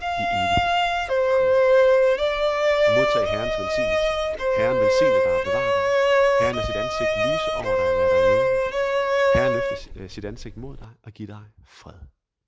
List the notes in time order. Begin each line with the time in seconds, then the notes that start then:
0.00 F5
1.08 C5
2.18 D5
3.25 D#5
4.38 C5
5.44 C#5
6.53 D#5
7.64 C5
8.71 C#5